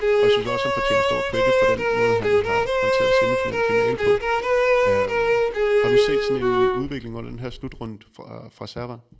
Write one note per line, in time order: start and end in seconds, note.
0.00 0.44 G#4
0.45 1.32 C#5
1.32 1.76 C5
1.77 2.21 A#4
2.22 2.44 G#4
2.44 2.66 A#4
2.66 3.51 C5
3.51 3.95 A#4
3.97 4.20 G#4
4.20 4.42 A#4
4.42 5.07 B4
5.07 5.51 A#4
5.54 6.40 G#4
6.40 6.84 F#4